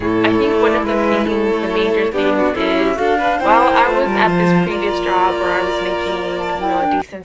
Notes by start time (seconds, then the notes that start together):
0.00 A2 E4 A4 C#5
0.41 A3
0.63 D5
0.82 G#3 B4 E5
1.27 A3 A4 C#5
2.11 B3 D4 G4 D5
2.36 F#4
2.53 C#4 E4 A4 E5
2.77 G4
2.94 D4 F#4 A4 F5
3.17 D4 B4
3.38 C4 E4 C5 G5
3.63 A#3
3.80 A3 F4 A5
4.05 G3 A#4
4.25 F3 C5
4.67 A#3 D5 A#5
6.38 A5
6.59 E4 G5
6.80 D4